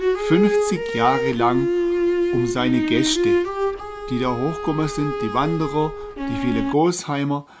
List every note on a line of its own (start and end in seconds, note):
0.00 0.14 F#4
0.14 0.74 G#4
0.75 1.35 A#4
1.36 2.56 F4
2.57 3.15 D#4
3.15 3.44 F4
3.44 3.74 G4
3.78 6.16 G#4
6.16 6.73 C#4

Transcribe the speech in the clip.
50 Jahre lang um seine Gäste, die da hochgekommen sind, die Wanderer, die viele Großheimer.